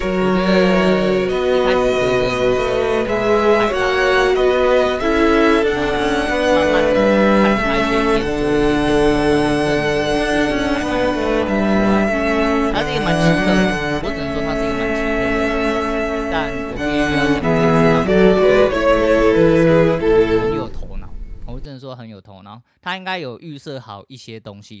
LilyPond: <<
  \new Staff \with { instrumentName = "violin" } { \time 4/4 \tempo 4 = 93 cis''2 dis''2~ | dis''8. e''4 fis''4 dis''4 e''16~ | e''8. fis''2 e''4~ e''16~ | e''8. fis''2.~ fis''16~ |
fis''4.~ fis''16 e''2 fis''16~ | fis''4.~ fis''16 e''2~ e''16~ | e''2 fis''4 e''4 | d''4 cis''4 b'4 a'4 | }
  \new Staff \with { instrumentName = "violin" } { \time 4/4 ais'2 b'2~ | b'4.~ b'16 cis''4 b'4 a'16~ | a'4.~ a'16 b'2 a'16~ | a'1~ |
a'8. b'2 a'4~ a'16~ | a'1~ | a'2. gis'4 | a'8 b'8 cis''8 a'4 gis'8 a'4 | }
  \new Staff \with { instrumentName = "viola" } { \time 4/4 fis'1~ | fis'8. gis'4 fis'2 e'16~ | e'8. d'2. cis'16~ | cis'8. d'2.~ d'16~ |
d'2~ d'8. cis'4 d'16~ | d'4.~ d'16 cis'2~ cis'16~ | cis'2 d'8 cis'8 b4 | fis'4 e'2. | }
  \new Staff \with { instrumentName = "cello" } { \time 4/4 fis2 b4 b,4 | a8. gis4 ais4 b4 cis'16~ | cis'8. d'8 cis'8 b8 a8 g4 a16~ | a8. d2. d'16~ |
d'16 cis'8 b8 a8 g4 a4 d16~ | d16 e8 fis8 d8 a2~ a16~ | a2 d4 e4 | fis8 gis8 a4 e4 a,4 | }
>>